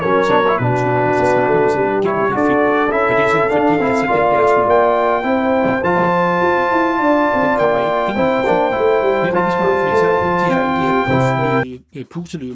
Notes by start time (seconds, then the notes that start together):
0.00 F#3 C#4 A#4 C#5
0.28 D4
0.47 E4
0.57 B2 D4 F#4 B4
1.18 B3
1.47 A3
1.75 G3 G4
2.04 E4 C#5
2.30 D4 F#4 A4 D5
2.90 C#4 E4 E5
3.49 D4 F5
3.79 C4 E4
4.07 A#3 F4 D5
4.36 A3
4.66 A#3 G5
5.23 C4 E4 C5
5.82 F3 F4 A5
6.41 F4
6.71 E4
6.98 D4 D5
7.33 C4
7.57 A#3 G5
8.15 C4 E4 C5
8.45 A#3 D4
8.71 E4
8.78 A3
9.01 G3
9.31 F3 F4 A5
9.62 G3
9.91 A3
10.20 F3
10.47 C4 G5
10.79 G4
11.06 C3 E4 C5
11.38 A#4